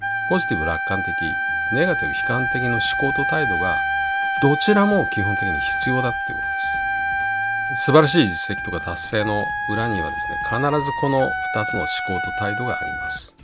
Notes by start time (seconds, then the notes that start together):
0.00 G5
9.18 G#5
10.69 A#5
11.19 F#5